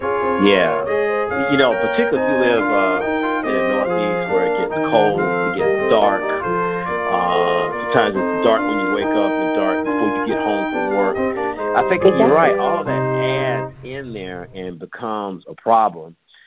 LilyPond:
<<
  \new Staff \with { instrumentName = "trumpet" } { \time 4/4 \tempo 4 = 140 cis''2 dis''4 f''4 | g''4 gis''4 f''4 g''4 | dis''4 f''2 g''4 | f''4 dis''4 d''4 c''4 |
d''4 dis''4 d''4 c''4 | f''4 g''2 gis''4 | g''4. f''8 dis''8 d''8 c''4 | d''2 c''2 | }
  \new Staff \with { instrumentName = "horn" } { \time 4/4 gis'4 ais'8 cis''4 c''8 cis''4~ | cis''4 c''4 ais'2 | c''2 ais'2 | a'4 g'4 f'8 g'8 a'4 |
ais'4 c''4 ais'4 a'4 | ais'1~ | ais'4 g'2 c''4~ | c''4 b'4 g'2 | }
  \new Staff \with { instrumentName = "trombone" } { \time 4/4 f'2 gis'2 | ais'4 dis'4 f'4 dis'8 f'8 | g'4 gis'4 d'4 dis'8 d'8 | c'4 ais8 c'8 d'8 dis'8 f'4~ |
f'2. dis'4 | f'4 dis'2 f'4 | dis'4 d'4 c'8 d'8 dis'4 | gis'4 g'8 f'8 dis'2 | }
  \new Staff \with { instrumentName = "tuba" } { \time 4/4 cis'8 c'8 ais4 gis4 cis'4 | ais4 c'4 d'4 dis'4 | c'4 f4 ais4 dis4 | f4 g8 a8 ais4 f4 |
ais4 a4 ais4 c'4 | d'4 dis'2 d'4 | dis'4 b4 c'8 ais8 gis8 g8 | f4 g4 c2 | }
>>